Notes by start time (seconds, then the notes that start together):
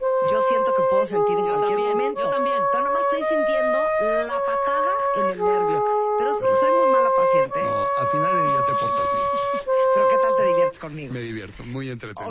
0.00 C5
1.07 G#4
2.13 C#5
3.19 D#5
4.27 C#5
5.34 G#4
6.40 C5
7.49 C#5
9.65 C5